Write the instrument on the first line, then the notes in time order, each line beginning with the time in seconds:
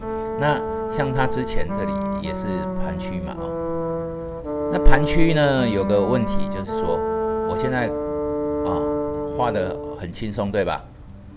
bassoon
0.00 A3
1.67 G3
2.22 F#3
3.33 E3
4.42 D3
5.55 G3
6.66 A3
7.74 D3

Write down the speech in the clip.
那像它之前这里也是盘区嘛，哦，那盘区呢有个问题就是说，我现在啊画的很轻松，对吧？